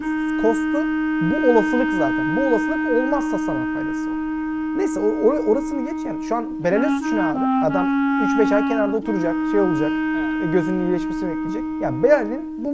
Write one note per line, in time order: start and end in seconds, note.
0.00 6.66 D#4
6.70 7.00 C#4
7.00 7.33 D#4
7.33 7.65 C4
7.65 8.99 C#4
9.02 12.68 D#4